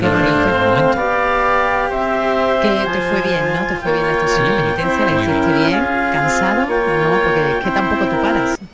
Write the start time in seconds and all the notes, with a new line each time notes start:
0.00 A3 D4 C5 F5
0.50 C4
0.94 B3 G4 D5
1.89 C4 C5 E5
2.84 F3 F4 G#5
3.80 A#3 C#5 G5
4.77 C4 E4 C5
5.24 C#4 A#4
5.70 F4 G#4 F5
6.21 C4
6.67 A#3 C#5 G5
7.61 C4 E4 C5
8.11 A#4